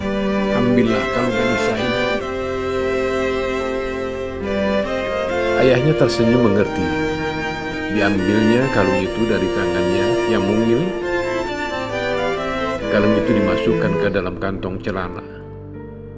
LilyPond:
<<
  \new Staff \with { instrumentName = "violin" } { \time 4/4 \tempo 4 = 136 d''2 e''4 f''4 | g''4 e''2.~ | e''2 d''4 dis''4 | f''4 d''2 g''4~ |
g''2 gis''8 ais''4 a''8~ | a''8 ais''2.~ ais''8~ | ais''4 a''2 g''8 f''8 | e''4 d''4 c''4 b'4 | }
  \new Staff \with { instrumentName = "violin" } { \time 4/4 b'2 c''2 | d''4 c''2.~ | c''2 b'4 c''4~ | c''4 ais'2.~ |
ais'2.~ ais'8 c''8~ | c''8 d''2.~ d''8~ | d''4 c''4 d''2~ | d''8 c''8 b'4. a'4 gis'8 | }
  \new Staff \with { instrumentName = "viola" } { \time 4/4 g'2. a'4 | g'1~ | g'1 | f'2. dis'4~ |
dis'2~ dis'8 f'4 dis'8~ | dis'8 f'2.~ f'8~ | f'2. g'4~ | g'8 a'8 e'2. | }
  \new Staff \with { instrumentName = "cello" } { \time 4/4 g2 c'8 b8 a4 | b4 c'2.~ | c'2 g4 c'8 ais8 | a4 ais2 dis4~ |
dis4. dis'4 d'4 c'8~ | c'8 ais2.~ ais8~ | ais4 f'8 e'8 d'8 c'8 b4 | c'4 gis4 a4 e4 | }
>>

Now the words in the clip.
ambillah kalung Anissa ini. Ayahnya tersenyum mengerti. Diambilnya kalung itu dari tangannya yang mungil. Kalung itu dimasukkan ke dalam kantong celana.